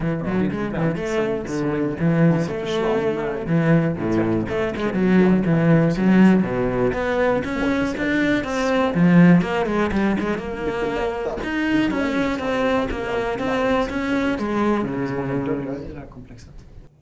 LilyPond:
\new Staff \with { instrumentName = "cello" } { \time 4/4 \tempo 4 = 121 e8 fis8 gis8 e8 a4 d4 | e4 a2 e4 | a,4 a8 gis8 fis4 e4 | fis4 b,4 b4 cis'4 |
d'4 c'4 f4 ais8 gis8 | g8 gis8 ais2 dis'4 | cis'4 c'4 ais4 c'4 | cis'4 gis4 cis2 | }